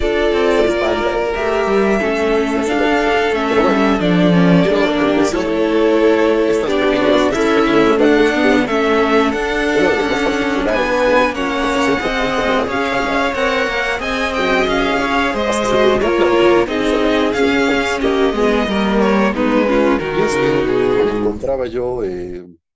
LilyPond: <<
  \new Staff \with { instrumentName = "violin" } { \time 4/4 \tempo 4 = 90 d''2 e''2 | f''4 e''4 d''2 | cis''2 d''4 e''4 | fis''4 e''4 fis''2 |
gis''4 fis''2 f''4 | fis''4 gis''8 g''8 f''4 dis''4 | cis''4 dis''4 f''4 dis''4~ | dis''8 cis''8 b'4 ais'4 gis'4 | }
  \new Staff \with { instrumentName = "violin" } { \time 4/4 a'4 ais'2 a'4~ | a'2.~ a'8 g'8 | a'2 g'8 fis'8 e'4 | d'4 a'2. |
b'4 cis''4 dis''4 cis''4~ | cis''4 dis''4. cis''8 c''4 | ais'4 gis'2 g'8 gis'8 | ais'4 dis'8 f'8 fis'2 | }
  \new Staff \with { instrumentName = "viola" } { \time 4/4 f'2 g'4 cis'4 | d'4 cis'4 d'8 cis'8 d'4 | e'2 d'4 a'8 a8~ | a8 b8 cis'4 d'2~ |
d'4 cis'4 gis'2 | ais'4 gis'2~ gis'8 fis'8 | f'4 dis'4 cis'4. b8 | ais4 b8 cis'8 dis'2 | }
  \new Staff \with { instrumentName = "cello" } { \time 4/4 d'8 c'8 ais4 a8 g8 a4 | d'4 a8 g8 f4 ais4 | a2 b4 cis'4 | d'4 a4 d'4 cis'4 |
b4 ais4 c'4 cis'4 | c'8 ais8 c'4 cis'4 gis4 | ais4 c'4 cis'4 ais8 gis8 | g4 gis4 dis8 cis8 b,8 gis,8 | }
>>